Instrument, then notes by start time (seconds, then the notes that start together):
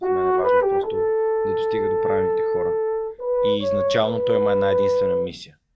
horn
0.01 F#4
0.43 B4
0.61 G4
0.84 A4
3.18 B4
3.59 C#5
4.04 B4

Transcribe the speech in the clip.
За мен е важно просто да достига до правилните хора. И изначално той има една единствена мисия.